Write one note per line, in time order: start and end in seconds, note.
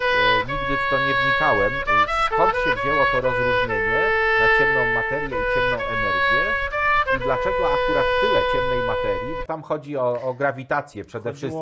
0.00 0.44 B4
0.47 1.85 C#5
1.85 2.06 D5
2.06 2.30 E5
2.31 2.53 A4
2.53 2.75 B4
2.75 3.21 C#5
3.23 3.68 B4
3.68 5.29 A4
5.31 5.77 B4
5.78 6.70 C#5
6.71 7.05 D5
7.06 7.17 C5
7.20 9.46 B4